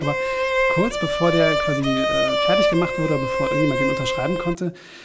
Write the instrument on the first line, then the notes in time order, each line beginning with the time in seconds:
violin
0.02 C5
0.90 D5
1.83 D#5
2.29 D5
2.73 C5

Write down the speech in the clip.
Aber kurz bevor der quasi äh, fertig gemacht wurde, bevor irgendjemand den unterschreiben konnte,